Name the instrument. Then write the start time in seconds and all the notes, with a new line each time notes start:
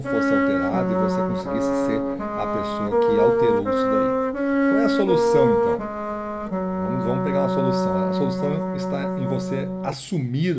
bassoon
0.04 C#4
0.71 F#3
1.44 C#3
2.18 G#3
2.89 A#3
3.64 C4
4.33 C#4
5.06 A#3
5.78 G#3
6.50 F#3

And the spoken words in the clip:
fosse alterado e você conseguisse ser a pessoa que alterou isso daí. Qual é a solução então? Vamos, vamos pegar uma solução. A solução está em você assumir